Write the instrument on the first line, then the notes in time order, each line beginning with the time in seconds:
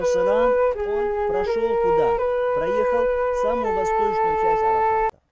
flute
0.00 B4
0.75 G#4
1.46 A#4
2.18 B4
3.64 A4